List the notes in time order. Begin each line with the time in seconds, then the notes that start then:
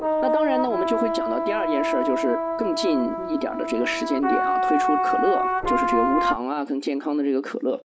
0.00 D#4
0.69 E4
4.22 F#4
5.65 F4